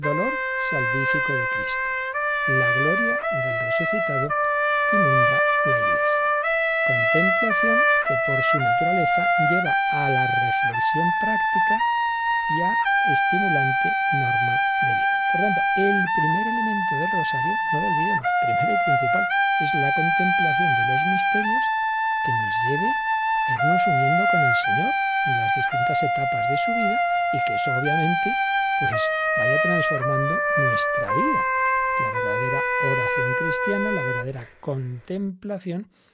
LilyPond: \new Staff \with { instrumentName = "trumpet" } { \time 4/4 \tempo 4 = 56 c''2 d''4 e''4 | d''2 e''4 d''8 e''8 | f''4 g''4 a''4 ais''4 | g''2. a''4~ |
a''4 f''4 g''2 | a''2 f''4 g''4 | f''2 g''4 dis''4 | d''4 c''4 b'2 | }